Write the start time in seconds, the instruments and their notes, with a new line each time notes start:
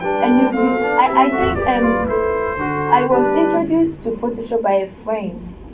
0.00 tuba G3, trombone D4, horn B4, trumpet G5
0.52 tuba A3, trombone C4, horn A4, trumpet F5
0.78 tuba B3, trombone D4
1.04 tuba C4, trombone E4, horn G4, trumpet E5
1.30 trombone F#4, horn A4
1.54 tuba G3, trombone G4, horn B4, trumpet D5
1.82 trombone F4
2.07 tuba A3, trombone E4, trumpet C5
2.56 tuba D3, trombone F#4
2.62 horn A4
3.10 tuba G3, trombone D4, horn G4, trumpet B4